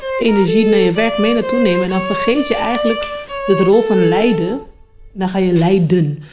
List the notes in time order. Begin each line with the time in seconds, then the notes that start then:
0.00 C5
0.26 A#4
0.47 A4
0.95 D5
1.41 C5
1.89 C#5
2.33 D5
3.28 C#5
3.71 A4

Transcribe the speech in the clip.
energie naar je werk mee naartoe nemen. En dan vergeet je eigenlijk de rol van leiden. Dan ga je leiden.